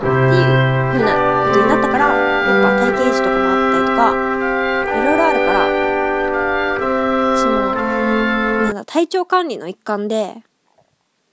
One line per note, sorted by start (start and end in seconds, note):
0.00 0.98 C3
0.00 0.97 E4
0.00 7.75 G4
0.00 1.00 C5
0.98 1.46 B3
0.98 1.47 D4
0.98 1.96 D5
1.47 1.96 A3
1.47 1.95 C4
1.95 2.43 B3
1.95 2.44 D4
1.95 2.92 F5
2.43 2.91 G3
2.43 2.92 B3
2.92 4.86 C4
2.92 4.85 C4
2.92 4.37 E5
4.40 4.85 F5
4.85 6.79 B3
4.85 6.79 D4
4.85 6.31 G5
6.32 6.80 F5
6.79 8.72 C4
6.79 7.77 C4
6.79 7.76 E5
7.75 8.72 A3
7.75 8.72 A4
7.75 8.72 F5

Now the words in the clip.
ていう風なことになったから、やっぱ体型維持とかもあったりとか、いろいろあるから、その、なんだ、体調管理の一環で、